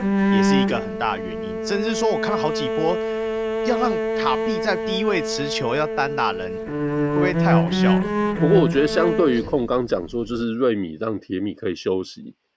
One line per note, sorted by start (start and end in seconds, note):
0.00 0.68 G3
0.70 6.67 A3
6.68 7.33 D3
7.33 7.67 E3
7.71 8.01 F#3
8.01 8.36 G#3
8.38 8.72 E3
8.75 9.43 A3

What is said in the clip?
也是一个很大的原因。甚至说，我看了好几波要让塔壁在低位持球要单打人，会不会太好笑了？不过我觉得，相对于控刚讲说，就是瑞米让铁米可以休息，